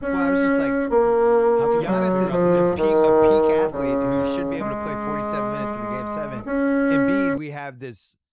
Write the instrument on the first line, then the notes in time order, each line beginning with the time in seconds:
bassoon
0.01 C#4
0.90 A#3
1.86 F#3
2.30 F3
2.76 D#3
3.72 C#3
4.59 G#3
6.45 C#4